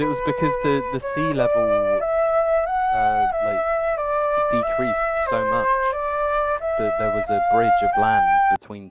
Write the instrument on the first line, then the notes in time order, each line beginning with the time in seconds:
flute
0.00 B4
1.01 C#5
1.35 D5
2.00 E5
2.66 F#5
3.31 E5
3.97 D5
4.62 E5
5.26 C5
5.92 D5
6.59 E5
7.26 F5
7.92 G5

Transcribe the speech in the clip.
it was because the the sea level, uh, like decreased so much that there was a bridge of land between